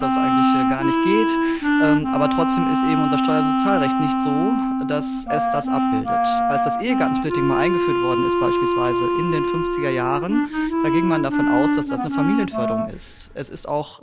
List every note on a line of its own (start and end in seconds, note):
0.00 0.78 C4
0.78 1.59 E4
1.60 2.00 D4
2.01 5.23 C4
5.24 5.63 A#3
5.63 6.03 C4
6.03 6.83 A#3
6.85 7.26 C4
7.27 10.26 F4
10.26 10.46 D4
10.49 10.68 D#4
10.68 11.27 E4
11.27 11.85 D4
11.85 11.95 C#4
11.96 12.06 B3
12.07 12.48 C#4
12.49 12.89 A3